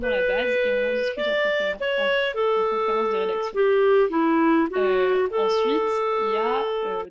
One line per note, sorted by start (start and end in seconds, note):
0.02 1.16 B4
1.16 1.75 D5
1.80 2.34 C#5
2.34 3.52 A4
3.53 4.09 G4
4.09 4.68 E4
4.70 5.29 F#4
5.30 7.05 A4